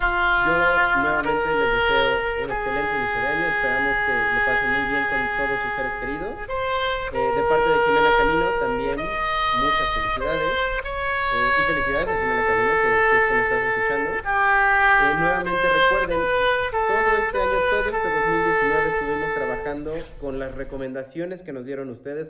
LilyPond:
\new Staff \with { instrumentName = "oboe" } { \time 4/4 \tempo 4 = 97 f'2 ais'2 | gis'1~ | gis'2~ gis'8 c''4 ais'8~ | ais'2~ ais'8 dis''4.~ |
dis''8 c''4 cis''2 a'8~ | a'2. g'4~ | g'4 c''4 b'4 a'4 | b'4 a'2. | }